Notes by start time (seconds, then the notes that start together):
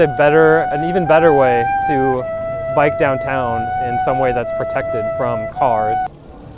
0.00 F#5
1.05 G5
2.18 E5
3.29 F#5
4.40 E5
5.53 F#5